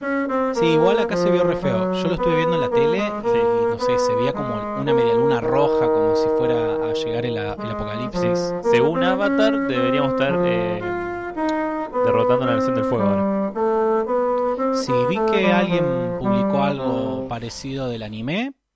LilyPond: \new Staff \with { instrumentName = "bassoon" } { \time 4/4 \tempo 4 = 111 cis'8 c'8 ais4 f4 fis4 | b4 ais8 gis8 ais4 b4 | gis4 ais4 dis2~ | dis2 gis4 f4 |
ais8 c'8 cis'4 c'4 f4 | f'4 dis'4 b4 c'4 | g4 a4 b4 c'8 b8 | a8 g8 f4 g4 c4 | }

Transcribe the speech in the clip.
Sí, igual acá se vio re feo. Yo lo estuve viendo en la tele y Sí. no sé, se veía como una media luna roja, como si fuera a llegar el, el apocalipsis. Según Avatar, deberíamos estar eh, derrotando a la Nación del Fuego ahora. Sí, vi que alguien publicó algo parecido del anime,